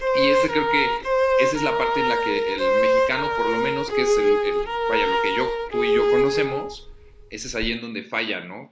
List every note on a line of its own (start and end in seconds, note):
0.00 0.48 C5
0.48 1.00 A#4
1.04 1.54 C5
1.54 2.58 A#4
2.58 3.10 C5
3.10 3.88 A#4
3.90 4.65 G#4
4.65 5.69 A#4
5.69 6.74 G#4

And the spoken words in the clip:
Y ese creo que esa es la parte en la que el mexicano, por lo menos, que es el, el- vaya, lo que yo, tú y yo conocemos, ese es ahí en donde falla, ¿no?